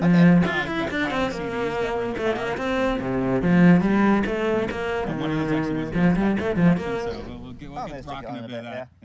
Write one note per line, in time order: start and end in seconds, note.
0.00 0.42 F3
0.46 0.66 F4
0.66 0.87 E4
0.90 1.10 D4
1.10 1.31 C4
1.31 2.15 A#3
2.17 2.35 A3
2.35 2.57 A#3
2.57 2.99 C4
3.00 3.42 C3
3.42 3.80 F3
3.80 4.23 G3
4.26 4.68 A3
4.71 5.07 A#3
5.07 5.92 D#3
5.94 6.15 F3
6.16 6.37 G3
6.40 6.56 A3
6.56 6.76 F3
6.76 7.19 A#3